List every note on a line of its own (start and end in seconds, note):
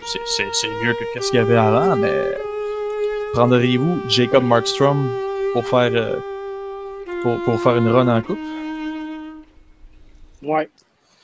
0.00 1.17 A#4
1.17 2.35 G4
2.35 3.53 G#4
3.56 7.05 G4
7.05 8.23 F4
8.26 9.43 D#4